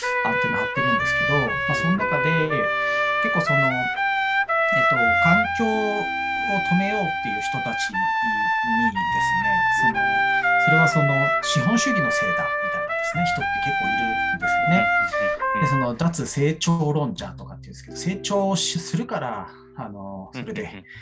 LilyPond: \new Staff \with { instrumentName = "trumpet" } { \time 4/4 \tempo 4 = 121 b'4. cis''8 d''4 cis''4 | b'4 d''2 e''8 fis''8 | g''4 e''4 f''4 g''4~ | g''1 |
a''2 ais''4 a''4 | g''4 f''4 e''4 d''4~ | d''2 e''8 f''8 g''4~ | g''4 f''4. d''8 c''4 | }